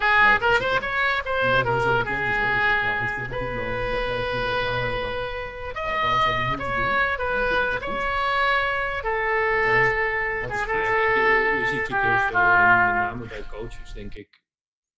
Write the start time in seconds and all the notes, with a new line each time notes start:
0.00 G#4
0.40 A#4
0.60 C5
0.81 C#5
1.25 C5
1.64 A#4
2.05 G#4
3.31 B4
5.74 D#5
6.58 C#5
7.18 B4
7.81 C#5
9.03 A4
10.49 G#4
10.66 A4
11.90 G4
12.33 F4